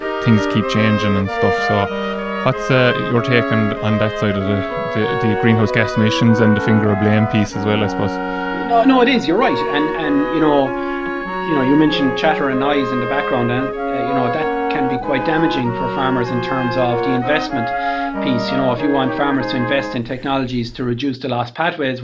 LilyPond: <<
  \new Staff \with { instrumentName = "flute" } { \time 4/4 \tempo 4 = 96 dis''2 f''4 dis''4~ | dis''4 e''4 dis''4 e''4 | fis''4 dis''8 cis''8 b'4 e''4 | fis''2. ais''4 |
gis''2 ais''4 gis''4 | dis''2 f''4 fis''4 | gis''4 ais''4 gis''4 fis''4 | f''4 dis''4 cis''4 c''4 | }
  \new Staff \with { instrumentName = "oboe" } { \time 4/4 ais'4 c''4 d''4 dis''8 cis''8 | c''4 cis''4 c''4 cis''4~ | cis''4 b'4 fis'4 gis'8 b'8 | ais'2. cis''4 |
dis''4 cis''2. | c''2 cis''2 | b'4 ais'4 c''4 cis''8 dis''8 | gis'4 ais'4 gis'8 g'8 gis'4 | }
  \new Staff \with { instrumentName = "clarinet" } { \time 4/4 g'4. gis'8 ais'2 | gis'1 | fis'4. e'8 dis'8 cis'8 b4 | cis'2. fis'4~ |
fis'4 f'4 fis'4 gis'4~ | gis'2. cis'4 | dis'8 f'8 fis'4. f'4 dis'8 | cis'4. ais8 dis'2 | }
  \new Staff \with { instrumentName = "bassoon" } { \time 4/4 dis'8 d'8 c'4 ais8 gis8 g4 | gis4 cis'4 gis4 cis'8 b8 | ais4 b4. a8 gis4 | fis2. ais4 |
b4 cis'4 fis4 f8 fis8 | gis2 cis'8 b8 ais4 | gis4 fis4 f4 ais8 c'8 | cis'4 g4 dis4 gis4 | }
>>